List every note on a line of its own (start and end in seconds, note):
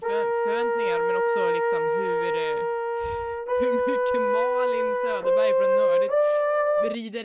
0.02 3.47 A#4
3.47 5.21 B4
5.23 6.08 C5
6.08 6.94 D5